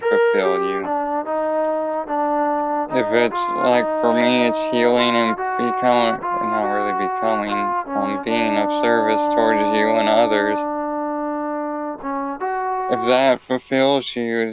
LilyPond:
\new Staff \with { instrumentName = "trombone" } { \time 4/4 \tempo 4 = 145 ais'4 g'4 d'4 dis'4~ | dis'4 d'2 dis'4 | f'4 dis'2. | f'4 fis'2 f'4 |
fis'2 f'4 cis'4 | d'1~ | d'1~ | d'4 cis'4 fis'2 | }